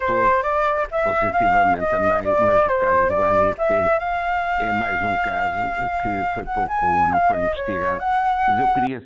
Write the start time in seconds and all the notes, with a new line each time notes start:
0.00 C5
0.42 D5
0.91 E5
1.32 F5
1.78 D#5
2.24 D5
2.68 C5
3.09 D5
3.58 E5
3.99 F5
6.44 F#5
6.68 G#5
7.12 F5
7.32 D#5
7.55 C#5
7.99 F#5